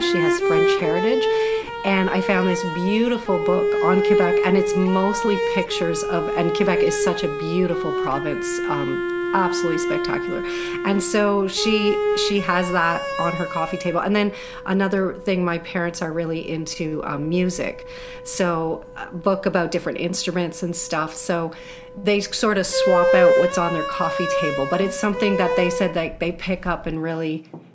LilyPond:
\new Staff \with { instrumentName = "violin" } { \time 4/4 \tempo 4 = 74 f'8 g'8 a'4 ais'2 | gis'2 ais'4 gis'4~ | gis'4. fis'8 f'2~ | f'2~ f'16 gis'4 cis''8.~ |
cis''4~ cis''16 b'2~ b'8.~ | b'1~ | b'1 | c''4 cis''2 b'4 | }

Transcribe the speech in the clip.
She has French heritage, and I found this beautiful book on Quebec, and it's mostly pictures of. And Quebec is such a beautiful province. Um, absolutely spectacular. And so she she has that on her coffee table. And then another thing, my parents are really into um, music, so book about different instruments and stuff. So they sort of swap out what's on their coffee table, but it's something that they said that they pick up and really